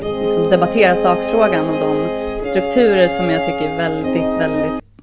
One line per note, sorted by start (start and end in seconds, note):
0.00 2.40 G#3
0.00 2.44 C4
0.00 4.80 G#4
0.00 2.42 D#5
2.41 4.01 C#4
2.41 4.00 C#4
2.41 4.03 F5
4.00 4.80 C4
4.00 4.80 D#4
4.00 4.80 D#5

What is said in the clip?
liksom debattera sakfrågan och de strukturer som jag tycker är väldigt, väldigt